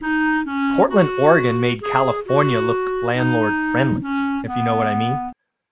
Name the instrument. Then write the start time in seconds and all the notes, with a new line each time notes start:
clarinet
0.01 D#4
0.45 C#4
0.87 F#4
1.80 G#4
2.25 F#4
3.14 D#4
4.00 C#4
4.45 B3